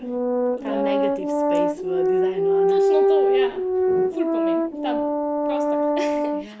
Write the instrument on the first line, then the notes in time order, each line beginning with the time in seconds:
horn
0.00 B3
0.58 C#4
1.17 D4
1.78 F#4
2.33 G4
3.53 F#4
4.11 E4
4.71 D4